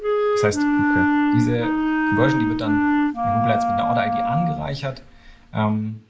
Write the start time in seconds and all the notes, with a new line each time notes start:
0.00 G#4
0.51 D4
1.58 D#4
2.62 D4
3.13 A#3